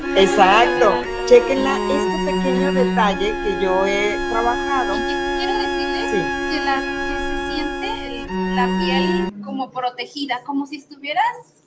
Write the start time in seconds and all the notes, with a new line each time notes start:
0.00 C#4 F4 C#5 G#5
0.52 B3
1.02 A#3 F#4 A#5
1.56 G#3
2.07 F#3
3.09 C#4 F4 G#5
8.27 F#3 F#4 A#5
8.78 F4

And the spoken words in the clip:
Exacto. Modelando. Chéquenla este pequeño detalle que yo he trabajado. Y que- quiero decirles Sí. que, la, que se siente el- la piel como protegida, como si estuvieras